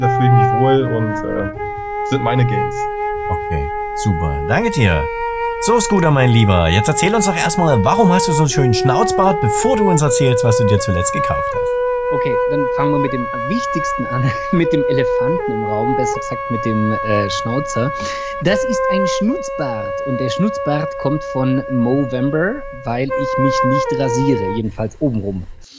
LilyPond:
\new Staff \with { instrumentName = "flute" } { \time 4/4 \tempo 4 = 78 g'4 dis'4 gis'2~ | gis'2 ais'2 | gis'2 ais'4 fis'4 | gis'8 a'8 b'4 cis''4 b'4~ |
b'4 cis''2 b'4 | gis'4 cis''2. | c''4 cis''2.~ | cis''2 c''4 ais'4 | }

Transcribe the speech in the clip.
da fühle ich mich wohl und äh, sind meine Games. Okay, super. Danke dir. So, Scooter, mein Lieber. Jetzt erzähl uns doch erstmal, warum hast du so einen schönen Schnauzbart, bevor du uns erzählst, was du dir zuletzt gekauft hast? Okay, dann fangen wir mit dem wichtigsten an, mit dem Elefanten im Raum, besser gesagt mit dem äh, Schnauzer. Das ist ein Schnutzbart und der Schnutzbart kommt von Movember, weil ich mich nicht rasiere, jedenfalls obenrum.